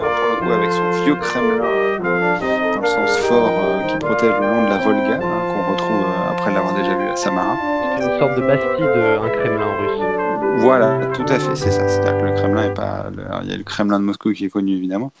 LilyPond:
<<
  \new Staff \with { instrumentName = "trumpet" } { \time 4/4 \tempo 4 = 150 d''4 c''2 d''4 | dis''4 f''4 dis''4 f''4 | g''2 f''4 g''4~ | g''4 a''2.~ |
a''4. g''8 a''2 | g''8 f''8 e''4 f''4 e''8 d''8 | c''4 d''8 c''8 b'4 a'8 b'16 c''16 | a'4 g'2. | }
  \new Staff \with { instrumentName = "horn" } { \time 4/4 ais'4 a'2 ais'4~ | ais'4 a'4 g'8 a'8 ais'4~ | ais'4. c''8 d''2 | c''1~ |
c''2. d''4~ | d''4 c''2 b'4 | a'2 g'2 | fis'4 d'2. | }
  \new Staff \with { instrumentName = "trombone" } { \time 4/4 f'1 | g'4 c'8 d'8 dis'4 d'4 | dis'2 f'2 | e'4 f'2.~ |
f'1 | g'2 c'8 d'8 e'4~ | e'4 d'2 e'4 | d'8 c'8 b2. | }
  \new Staff \with { instrumentName = "tuba" } { \time 4/4 ais4 f2 ais8 a8 | g4 f4 c'4 ais8 gis8 | g8 f8 g8 dis8 ais2 | c'4 f2.~ |
f4 f'4. e'8 d'8 c'8 | b4 c'8 b8 a4 gis4 | a8 g8 fis4 g4 c4 | d4 g,2. | }
>>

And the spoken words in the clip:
hein, pour le coup, avec son vieux Kremlin, euh, dans le sens fort, qui protège le long de la Volga, hein, qu'on retrouve après l'avoir déjà vu à Samara. C'est une sorte de Bastide, un Kremlin en russe. Voilà, tout à fait, c'est ça. C'est-à-dire que le Kremlin est pas. Le... il y a le Kremlin de Moscou qui est connu évidemment.